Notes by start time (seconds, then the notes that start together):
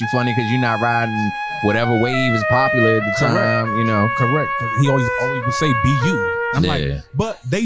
0.00 G#5
1.82 F#5
2.12 E5
2.40 D#5
3.00 E5
3.34 D#5
3.64 C#5
4.84 B4
5.41 C#5
6.01 A#4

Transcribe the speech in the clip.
you funny because you're not riding whatever wave is popular at the Correct. time. You know, correct because he always always would say, "Be you." I'm like, but they